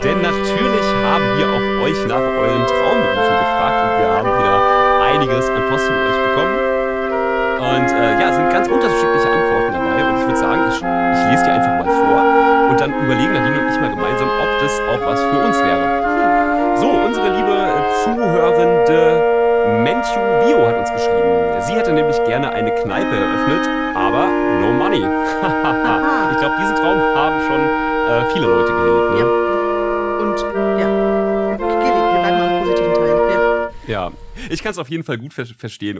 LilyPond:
<<
  \new Staff \with { instrumentName = "flute" } { \time 4/4 \tempo 4 = 57 d''2 e''4 f''4 | g''4 e''2~ e''16 f''8.~ | f''16 g''2 f''4 g''8.~ | g''16 gis''2 f''4.~ f''16~ |
f''16 fis''4 f''2~ f''8.~ | f''4.~ f''16 gis''2 g''16~ | g''2. d''4~ | d''4 e''4 f''4 d''4 | }
  \new Staff \with { instrumentName = "oboe" } { \time 4/4 b'2 c''2 | d''4 c''4.~ c''16 ais'8 gis'8.~ | gis'16 cis''4 c''8 ais'8 gis'4 ais'8.~ | ais'16 gis'4 c''4 cis''4 f'8 ais'16~ |
ais'8. c''8 d''2~ d''8.~ | d''4.~ d''16 dis''4 ais'4~ ais'16~ | ais'1~ | ais'2 c''4. ais'8 | }
  \new Staff \with { instrumentName = "clarinet" } { \time 4/4 g'2. a'4 | g'2.~ g'16 f'8.~ | f'4~ f'16 e'4 c'4 cis'8.~ | cis'16 dis'4 gis'2~ gis'8 f'16~ |
f'16 fis'8 gis'8 ais'2~ ais'8.~ | ais'4.~ ais'16 dis'4 f'4 dis'16~ | dis'2. f'4~ | f'4 g'4 f'2 | }
  \new Staff \with { instrumentName = "bassoon" } { \time 4/4 g2 c'8 b8 a4 | b4 c'2~ c'16 cis'8 c'16~ | c'16 ais4 c'4 f4 ais8.~ | ais16 c'4 gis4 cis'4 d'8.~ |
d'16 dis'4 ais2~ ais8.~ | ais4.~ ais16 c'4 d'4 dis'16~ | dis'4 dis2 ais4 | gis4 g4 a8 f8 ais4 | }
>>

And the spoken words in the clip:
Denn natürlich haben wir auch euch nach euren Traumberufen gefragt und wir haben wieder einiges an Post von euch bekommen. Und äh, ja, sind ganz unterschiedliche Antworten dabei und ich würde sagen, ich ich lese die einfach mal vor und dann überlegen Nadine und ich mal gemeinsam, ob das auch was für uns wäre. Hm. So, unsere liebe äh, zuhörende Menchu Vio hat uns geschrieben. Sie hätte nämlich gerne eine Kneipe eröffnet, aber no money. ich glaube, diesen Traum haben schon äh, viele Leute gelebt. Ne? Ja. Und ja, gelebt. Wir bleiben am positiven Teil. Ja. Ja, ich kann es auf jeden Fall gut ver verstehen.